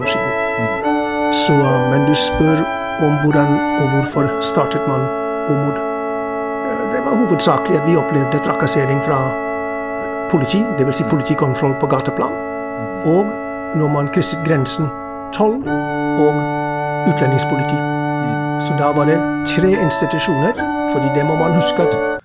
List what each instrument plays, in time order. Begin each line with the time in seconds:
0.00 tuba C#4, trombone E4, horn A4, trumpet E5
0.82 trombone D4, tuba D4, trumpet F#5
1.63 tuba B3, horn B4, trumpet G5
2.44 tuba C#4, trombone E4, horn A4
3.28 trombone D4, tuba D4, trumpet F#5
4.10 tuba A3, trombone C#4, trumpet E5
15.61 tuba D3, trombone D4, trumpet F#5
18.92 tuba D4
19.72 tuba C#4, trombone E4, trumpet A5
20.56 trombone D4, tuba D4, trumpet F#5
20.99 tuba C#4
21.37 tuba B3, horn D5
21.77 tuba A3, horn C#5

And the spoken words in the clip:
år siden. Så, uh, men du spør om hvordan og hvorfor startet man OMOD. Uh, Det var hovedsakelig at vi opplevde trakassering fra politi, dvs. Si politikontroll på gateplan. Og når man krysset grensen toll og utlendingspoliti. Så da var det tre institusjoner, fordi det må man huske at